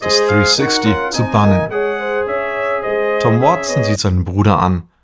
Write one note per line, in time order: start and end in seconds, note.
0.00 0.57 G#3
0.00 0.58 G#4
0.00 0.56 C5
0.00 0.27 D#5
0.27 0.55 F5
0.56 0.83 D#4
0.56 0.85 F#4
0.56 1.13 A#4
0.56 1.13 F#5
0.83 1.11 C#4
0.83 1.13 F4
1.13 1.41 C4
1.13 1.69 D#4
1.13 1.70 D#5
1.13 1.69 G#5
1.45 1.69 A#3
1.69 2.25 G#3
1.69 3.96 G#4
1.69 1.99 C#5
1.69 2.26 F#5
1.99 2.27 C5
2.25 2.82 C#4
2.25 2.81 C#5
2.25 2.82 E5
2.81 3.39 G#3
2.81 3.37 C5
2.81 3.38 D#5
3.39 3.68 C#4
3.39 3.96 C#5
3.39 3.68 E5
3.68 3.96 B3
3.68 3.96 D#5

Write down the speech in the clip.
des 360 zu bannen. Tom Watson sieht seinen Bruder an